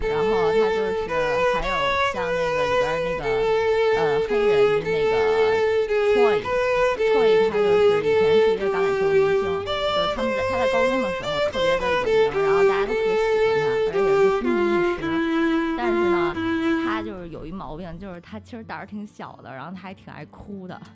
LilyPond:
\new Staff \with { instrumentName = "violin" } { \time 4/4 \tempo 4 = 112 a'2 b'4 cis''4 | b'2 a'2 | gis'4 a'2 gis'4 | b'4 a'4 gis'4 a'4 |
g'2 d''4 c''4~ | c''4 d''8 c''8 b'8 a'8 g'4 | a'2 g'4 f'4 | e'4. f'4 e'4. | }